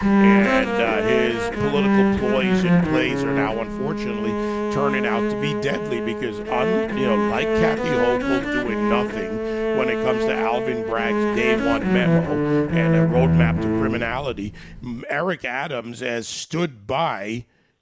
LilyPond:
\new Staff \with { instrumentName = "cello" } { \time 4/4 \tempo 4 = 137 g4 c'8 ais8 a4 ais8 gis8 | g4 gis8 fis8 f8 dis8 cis4 | gis1~ | gis2~ gis8. a4 gis16~ |
gis8. a4 b4 cis'8 d'8 gis16~ | gis8. a2.~ a16~ | a4 gis4 a8 cis'8 fis8 e8 | d4 e4 e,4 a,4 | }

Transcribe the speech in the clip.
And uh, his political ploys and plays are now, unfortunately, turning out to be deadly because, un, you know, like Kathy Hochul doing nothing when it comes to Alvin Bragg's day one memo and a roadmap to criminality, Eric Adams has stood by